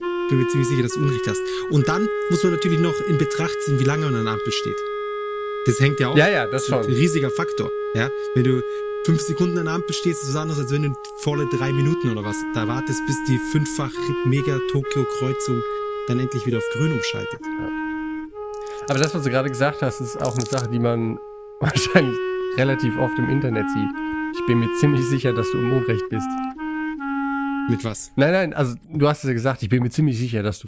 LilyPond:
\new Staff \with { instrumentName = "clarinet" } { \time 4/4 \tempo 4 = 69 f'4 fis'4 gis'2~ | gis'1~ | gis'1~ | gis'4 f'4 dis'2 |
f'8 fis'8 gis'2 ais'4 | dis'4 gis'2.~ | gis'4 fis'4 dis'4 cis'8 dis'8 | f'4 fis'4 c'8 dis'8 cis'4 | }